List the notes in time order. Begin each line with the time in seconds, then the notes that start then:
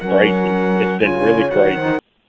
0.00 F#3 C#4 A#4 F#5
0.99 C#3 F4 C#5 G#5
1.49 D#3 F#4 F#5
1.75 D#4 C5